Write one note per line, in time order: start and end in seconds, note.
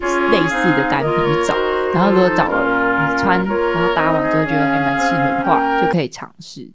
0.00 0.51 C#4
0.00 0.49 F4
0.00 1.00 G#4
0.00 0.49 C#5
0.49 0.97 C4
0.49 0.99 D#4
0.49 0.99 F5
0.97 1.47 A#3
0.97 2.00 A#4
0.97 1.25 D#5
1.04 1.50 F4
1.25 1.46 C#5
1.46 1.97 D#3
1.46 1.99 F#4
1.46 2.46 C5
1.97 2.47 F3
1.97 2.23 F4
1.97 2.49 A4
2.23 2.46 D#4
2.46 3.47 A#2
2.46 3.46 C#4
2.46 3.44 F4
2.46 3.46 A#4
3.44 3.96 A#3
3.44 3.95 F4
3.44 4.18 A#4
3.44 3.96 C#5
3.96 4.43 C4
3.96 4.46 D#4
3.96 4.45 D#5
4.22 5.45 G#4
4.43 4.93 C#4
4.43 5.93 C#4
4.43 5.43 F5
4.97 5.46 C4
5.43 5.93 A#3
5.43 5.93 A#4
5.43 5.92 G5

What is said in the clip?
类似的单品去找，然后如果找了你穿，然后搭完之后觉得还蛮适合的话，就可以尝试。